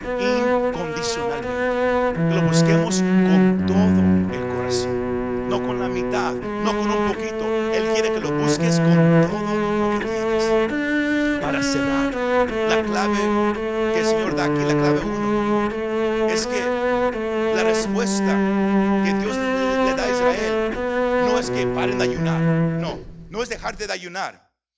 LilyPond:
\new Staff \with { instrumentName = "cello" } { \time 4/4 \tempo 4 = 84 b4 ais4 b4 e4 | fis4 fis,4 b,2~ | b,4 gis4 a4. d8 | e4 gis4 a4 d'4 |
cis'4 b8 a8 gis4 a4 | d4 gis4 a4 b4 | a4 g2 c'4 | b8 a8 b4 b,4 e4 | }